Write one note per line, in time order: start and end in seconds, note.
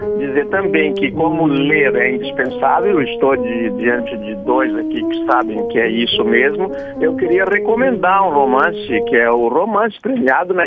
0.00 0.54 G#3
0.55 1.11 G3
1.13 1.67 D#3
1.67 2.22 G#3
2.22 2.48 C#4
2.48 2.75 B3
2.75 3.31 A#3
3.33 3.89 B3
3.90 4.44 C#4
4.44 5.00 D#4
5.00 5.54 E4
5.54 5.82 A#3
5.82 6.10 F#3
6.12 6.67 G#3
6.68 6.95 C#4
6.95 7.22 C4
7.23 7.50 A#3
7.50 7.78 G#3
7.79 8.31 F#3
8.31 8.87 G#3
8.90 9.43 A#3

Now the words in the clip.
dizer também que, como ler é indispensável, estou de, diante de dois aqui que sabem que é isso mesmo, eu queria recomendar um romance, que é o romance premiado na